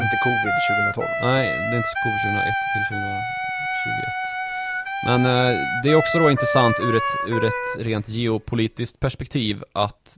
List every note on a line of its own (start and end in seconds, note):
0.00 0.45 G5
0.45 0.94 F5
0.99 1.94 E5
1.94 2.91 G5
2.91 4.85 F#5
4.85 5.34 G5
5.34 5.83 F#5
5.86 6.35 E5
6.36 6.80 D5
6.80 7.29 C#5
7.31 7.80 B4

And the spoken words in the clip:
inte covid 2012. Nej, det är inte covid 2001 till 2021. Men eh, det är också då intressant ur ett, ur ett rent geopolitiskt perspektiv att